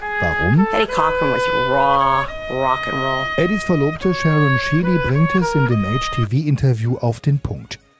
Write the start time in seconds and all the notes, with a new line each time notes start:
0.00 G#4
0.57 A4
0.88 B4
1.99 C#5
2.27 D#5
4.01 C#5
4.83 B4
5.14 C#5
5.41 A#4
5.69 D#5